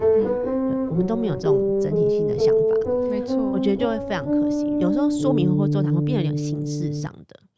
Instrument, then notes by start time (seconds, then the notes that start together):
tuba
0.00 A3
0.24 B3
0.45 C4
0.95 F#3
1.43 G3
1.89 G#3
2.37 A3
2.85 B3
3.27 C4
3.78 C#4
4.25 D4
5.19 D3